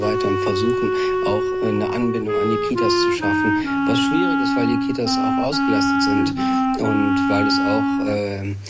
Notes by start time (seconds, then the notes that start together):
0.00 F#4
2.26 G#4
2.73 F4
3.18 D#4
3.63 C#4
5.02 C4
5.48 C#4
6.33 C4
6.80 C#4